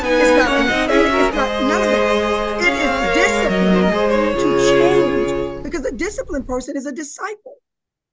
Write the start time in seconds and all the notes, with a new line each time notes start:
0.00 B3 D#4 B4 G#5
0.44 A#3 C#4 C#5 F#5
0.67 C4 D#4 D#5
0.87 C#4 E4 G#4 E5
1.08 F#4 A#4
1.30 G#3 G#4 C5 D#5
2.62 C#4 C#5 F5
2.81 C4
3.03 A#3 A#4
3.25 G#3
3.48 F#3 D#5
3.73 C5
3.81 A#4
3.89 G#3 G#4 C5
4.10 D#4 C#5
4.33 C#3 F4 G#4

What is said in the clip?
It's not a Hispanic. It's not none of that. It is discipline to change because a disciplined person is a disciple.